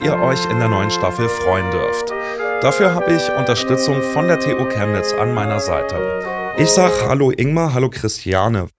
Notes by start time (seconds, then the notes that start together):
0.00 F3 F4 A4 C5
1.17 A#3 A#4 D5
2.08 G4 D#5
2.38 G#4 D5 F5
2.66 C5
2.95 B3 G4 D5 G5
3.56 C4 C5 D#5
4.75 G#3 G#4
5.34 C#4 C#5 F5
5.64 D#5
5.94 F#3 A#4
6.24 F#4 C5
6.37 A#4
6.54 G#3 D#4 C5
6.84 G#4
6.99 F#4